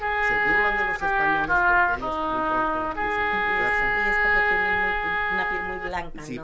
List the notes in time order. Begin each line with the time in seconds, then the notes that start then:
0.00 G#4
1.00 G4
1.48 F4
2.00 D#4
2.95 G#4